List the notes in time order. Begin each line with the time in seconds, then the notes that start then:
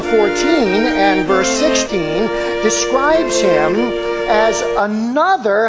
0.00 D4 F4 A#4 F5
0.64 D#4 G5
1.24 A3 C4 C5 F5
1.56 D#5
1.84 A#3 F4 A#4 D5
3.11 A3 C5
3.73 A#3 A#4 D5